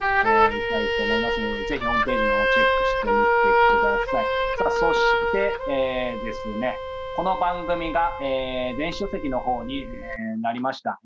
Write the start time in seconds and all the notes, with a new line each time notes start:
0.00 G4
0.24 A4
0.49 A#4
1.80 D5
2.06 C5
3.06 A#4
4.07 C5
4.57 A#4
5.59 C5